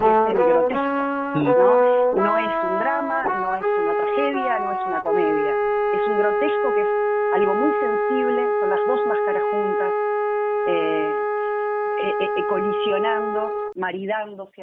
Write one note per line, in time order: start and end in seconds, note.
0.00 0.35 A3
0.36 0.71 B3
0.71 1.44 C#4
1.45 2.16 B3
2.16 3.25 E4
3.27 3.61 F#4
3.61 4.32 G#4
4.32 5.05 F#4
5.06 13.73 G#4